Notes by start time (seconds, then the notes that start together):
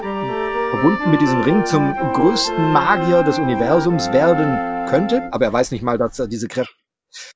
0.00 G3 G4 D5 A#5
0.26 A3
0.52 A#3
0.74 C4
0.98 D4 F4 A5
1.23 C4
1.47 A#3 G5
1.69 G3
1.95 C4 E4 C5
2.15 A#3
2.42 A3 F4 A5
2.70 F3
2.92 C4 G5
3.16 D4
3.39 C3 E4
3.63 A#4
3.87 F3 C4 A4 F5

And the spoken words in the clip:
hm, verbunden mit diesem Ring zum größten Magier des Universums werden könnte, aber er weiß nicht mal, dass er diese Kräfte